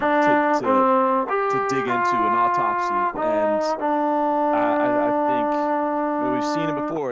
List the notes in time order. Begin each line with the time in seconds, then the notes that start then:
0.00 D4
0.64 C4
1.29 G4
1.88 F4
3.16 D#4
3.79 D4